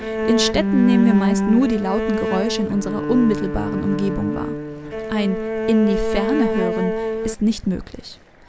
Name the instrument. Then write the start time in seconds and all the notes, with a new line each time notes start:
cello
0.00 A3
0.53 G3
1.61 A3
2.72 D3
4.90 A3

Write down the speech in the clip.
In Städten nehmen wir meist nur die lauten Geräusche in unserer unmittelbaren Umgebung wahr. Ein in die Ferne hören ist nicht möglich.